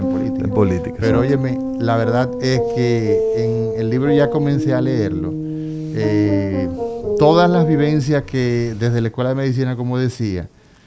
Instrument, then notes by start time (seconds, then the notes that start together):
tuba
0.00 C4
0.49 B3
1.03 C4
2.01 B3
2.54 A#3
3.04 A3
4.04 A#3
4.50 D#3
6.01 D#4
6.27 D4
6.52 C4
6.77 A#3
7.03 G#3
7.51 A#3